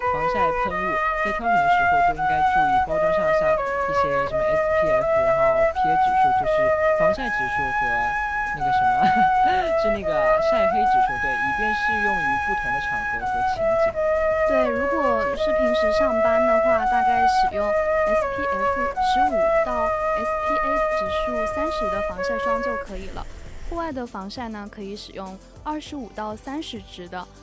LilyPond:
\new Staff \with { instrumentName = "flute" } { \time 4/4 \tempo 4 = 84 b'4 dis''4 f''4 fis''4 | dis''4 cis''4 dis''4 e''4 | fis''4 dis''4 gis''2 | fis''4. e''8 dis''8 e''8 fis''8 gis''8~ |
gis''2~ gis''8 fis''8 e''8 dis''8~ | dis''8 cis''4 dis''4 e''4 fis''8~ | fis''8 dis''4 cis''4 fis''8 e''8 dis''8~ | dis''2. cis''4 | }